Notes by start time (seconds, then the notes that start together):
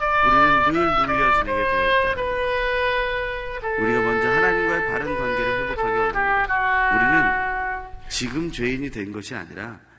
0.00 D5
0.73 E5
1.07 D5
1.46 C5
2.16 B4
3.62 A4
5.05 B4
5.76 A4
6.13 G4
6.47 F#4